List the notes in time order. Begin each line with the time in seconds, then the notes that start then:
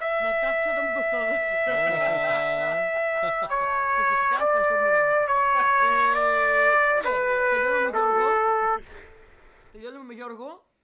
0.00 E5
3.49 C#5
4.39 D5
5.27 C#5
6.14 D5
7.04 B4
7.93 A4